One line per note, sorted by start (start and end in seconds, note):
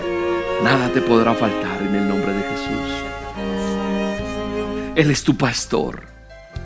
0.00 0.82 A#3
0.00 0.43 F4
0.00 0.84 A#4
0.00 0.82 C#5
0.44 0.83 F#4
0.82 1.65 C4
0.82 1.25 F4
0.82 3.34 G#4
0.82 1.65 D#5
1.25 1.66 D#4
1.66 4.16 C#4
1.66 3.34 C#4
1.66 3.34 F5
3.34 4.18 G3
3.34 4.16 A#4
3.34 5.01 D#5
4.16 5.02 G#3
4.16 5.01 C4
4.16 4.99 G#4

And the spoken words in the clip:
Nada te podrá faltar en el nombre de Jesús. Él es tu pastor.